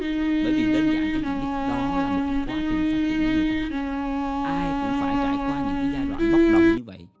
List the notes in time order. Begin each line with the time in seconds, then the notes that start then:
0.00 D#4
1.23 C#4
2.48 D#4
3.70 C#4
6.18 E4